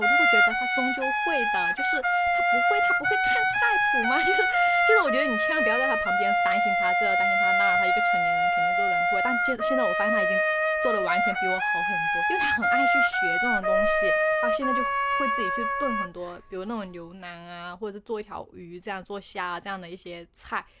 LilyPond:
\new Staff \with { instrumentName = "trumpet" } { \time 4/4 \tempo 4 = 119 f''4 fis''4 gis''4. fis''8 | f''2 fis''4 gis''4 | fis''4 f''4 dis''2 | f''1~ |
f''2. dis''4~ | dis''2 f''8 fis''8 gis''4~ | gis''4 f''4 fis''4 dis''4~ | dis''4 cis''2. | }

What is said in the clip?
我就会觉得他终究会的，就是他不会，他不会看菜谱吗？就是就是，我觉得你千万不要在他旁边担心他这，担心他那儿，他一个成年人肯定都能会。但现现在我发现他已经做的完全比我好很多，因为他很爱去学这种东西，他现在就会自己去炖很多，比如那种牛腩啊，或者是做一条鱼这样做虾这样的一些菜，